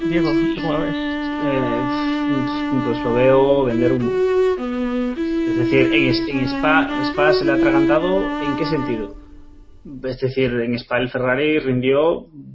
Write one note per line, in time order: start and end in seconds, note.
0.00 0.56 E4
0.56 3.69 D4
3.69 3.97 E4
4.01 4.57 F#4
4.57 5.14 B3
5.16 6.30 E4
6.30 6.87 C#4
6.88 7.14 D4
7.14 7.42 F#4
7.42 7.99 E4
7.99 9.13 D4